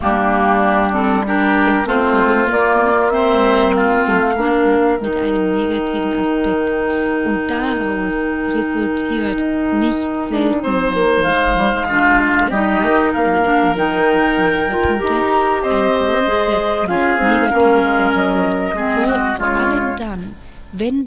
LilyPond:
<<
  \new Staff \with { instrumentName = "flute" } { \time 4/4 \tempo 4 = 96 g'4. a'8 ais'4 c''4 | d''4 e''4 f''2 | g''1~ | g''1~ |
g''2 f''2 | dis''4 f''4 g''2 | ais''4 dis''2 f''4~ | f''4 dis''2 cis''4 | }
  \new Staff \with { instrumentName = "oboe" } { \time 4/4 d'2 g'4 f'4~ | f'4 c''4 f'4 ais'4~ | ais'1~ | ais'1~ |
ais'4 c''2 f'4 | g'4 ais'2.~ | ais'4 c''2 gis'4 | ais'2 gis'8 fis'8 f'4 | }
  \new Staff \with { instrumentName = "clarinet" } { \time 4/4 ais4. c'8 d'4 c'4 | ais4 c'2 d'4 | dis'1~ | dis'1~ |
dis'2. d'4 | dis'4. d'8 dis'4. f'8 | g'2 gis'4 f'8 dis'8 | cis'2 c'4 gis4 | }
  \new Staff \with { instrumentName = "bassoon" } { \time 4/4 g2. a4 | ais2~ ais8 a8 ais4 | dis1~ | dis2. dis'4~ |
dis'8 d'8 c'8 ais8 gis8 g16 gis4~ gis16 | g8 dis8 ais4 dis2 | dis'4 c'4 gis4 cis'8 c'8 | ais8 gis8 fis4 gis4 cis4 | }
>>